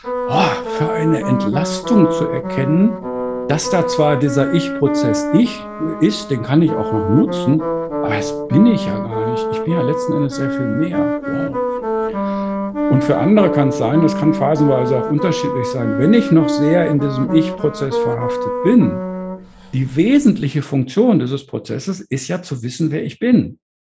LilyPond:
\new Staff \with { instrumentName = "bassoon" } { \time 4/4 \tempo 4 = 99 b4 a4 g8 fis8 e4 | fis4 b,4 b4 cis'4 | d'4 gis2 a4 | f8 e8 d4 g4 a4 |
b4 cis'4 d'8 cis'8 b8 a8 | g4 d'4 d4 g4 | a4 b4 cis'4 d'4 | gis8 fis8 gis8 ais8 b4 fis4 | }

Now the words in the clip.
oh, für eine Entlastung zu erkennen, dass da zwar dieser Ich-Prozess ich ist, den kann ich auch noch nutzen, aber das bin ich ja gar nicht. Ich bin ja letzten Endes sehr viel mehr. Wow. Und für andere kann es sein, das kann phasenweise auch unterschiedlich sein, wenn ich noch sehr in diesem Ich-Prozess verhaftet bin. Die wesentliche Funktion dieses Prozesses ist ja zu wissen, wer ich bin.